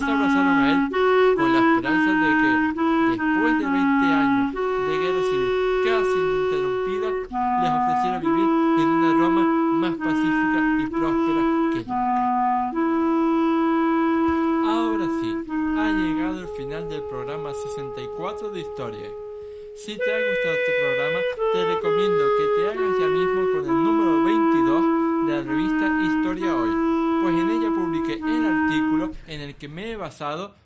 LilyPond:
\new Staff \with { instrumentName = "clarinet" } { \time 4/4 \tempo 4 = 66 cis'4 fis'8 e'8 dis'4 e'8 dis'8 | cis'4 fis'2. | b4 e'2 dis'4 | e'4 b4 e'2~ |
e'4 dis'4 gis'2~ | gis'2 b'4. a'8 | gis'4 fis'4 e'2 | dis'4 e'2 dis'4 | }